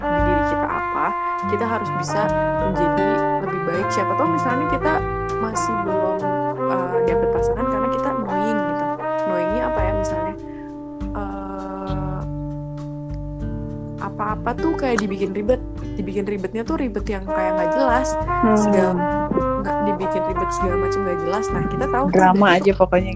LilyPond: \new Staff \with { instrumentName = "trombone" } { \time 4/4 \tempo 4 = 87 d'4 f'2 dis'4 | d'4 g'8 f'4. g'4 | f'8 dis'8 d'8 c'8 ais4 c'4 | d'4 dis'2 d'4~ |
d'1~ | d'1~ | d'4 dis'4. f'8 dis'8 d'8 | c'8 d'8 dis'8 f'8 g'2 | }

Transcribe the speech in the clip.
di diri kita apa kita harus bisa menjadi lebih baik. Siapa tahu misalnya kita masih belum uh, dapet pasangan karena kita knowing gitu. Knowingnya apa ya? Misalnya uh, apa-apa tuh kayak dibikin ribet. Dibikin ribetnya tuh ribet yang kayak nggak jelas. Segala- nggak dibikin ribet segala macam nggak jelas. Nah kita tahu drama aja pokoknya